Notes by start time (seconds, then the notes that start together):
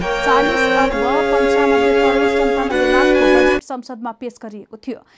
0.00 A#3 A#4 C#5 G5
0.46 C4
0.91 C#4 G#4 F5
2.69 D4 F#4 B4 F#5
3.14 G#5